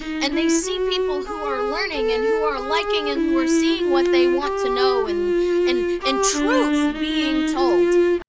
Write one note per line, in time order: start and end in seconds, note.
0.00 0.30 D#4
0.32 0.62 E4
0.62 1.25 F#4
1.25 1.88 G#4
1.93 2.52 A4
2.52 3.15 G#4
3.15 3.78 E4
3.78 4.41 F4
4.42 5.05 G4
5.05 6.00 F4
6.01 6.33 G4
6.33 6.93 D4
6.93 7.55 D#4
7.55 8.18 F4